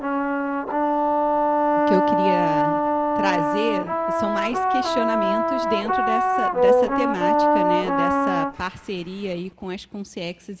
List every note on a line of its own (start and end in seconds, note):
0.00 0.67 C#4
0.71 3.85 D4
3.85 4.52 E4
4.53 4.84 F#4
4.84 5.84 E4
5.88 6.53 F#4
6.53 6.86 B3
6.88 7.18 C#4
7.18 7.85 D4
7.86 8.53 C#4